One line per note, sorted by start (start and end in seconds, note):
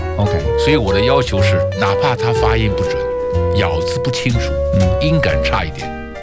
0.00 0.20 F#4
0.21 0.43 G#4
0.44 0.84 A#4
0.84 1.27 B4
1.29 1.73 C#5
1.75 2.16 B4
2.16 2.59 A4
2.59 4.32 B4
4.32 5.60 C#5